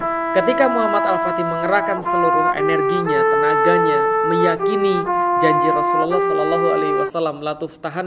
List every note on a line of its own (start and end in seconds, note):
0.00 2.02 E4
2.04 2.55 F4
2.56 3.05 G4
3.05 4.57 A4
4.59 5.05 G4
5.05 6.07 F4
6.10 7.10 G4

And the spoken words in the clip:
Ketika Muhammad Al-Fatih mengerahkan seluruh energinya, tenaganya, meyakini janji Rasulullah Sallallahu Alaihi Wasallam, latuf tahan